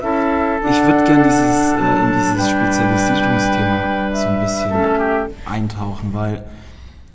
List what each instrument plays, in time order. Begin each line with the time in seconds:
0.00 bassoon C#4, clarinet E4, oboe A4, flute E5
0.61 bassoon D4, clarinet D4, flute F#5
1.77 bassoon F#3, flute A5
2.35 bassoon G3, oboe B4, flute G5
4.12 flute E5
4.69 bassoon A3, clarinet C#4, oboe A4
4.98 oboe G4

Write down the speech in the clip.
ich würde gerne dieses, äh, in dieses Spezialisierungsthema so ein bisschen eintauchen, weil